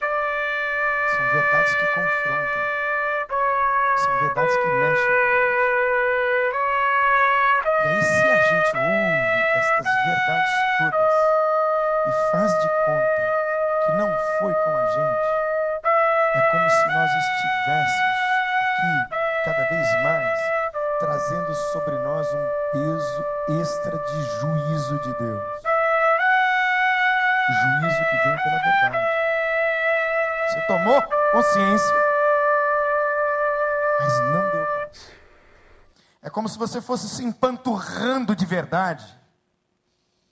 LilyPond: \new Staff \with { instrumentName = "trumpet" } { \time 4/4 \tempo 4 = 55 d''2. cis''4 | b'2 cis''4 dis''4 | e''4 fis''4 dis''2~ | dis''2~ dis''8 e''4 fis''8~ |
fis''4. e''4. d''4~ | d''2.~ d''8 e''8 | fis''4. e''8 fis''16 g''16 e''4.~ | e''8 d''2.~ d''8 | }